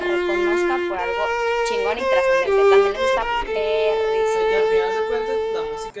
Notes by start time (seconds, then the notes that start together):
0.00 F4
0.98 A#4
1.99 C5
2.45 G4
2.95 C5
3.20 A#4
3.46 A4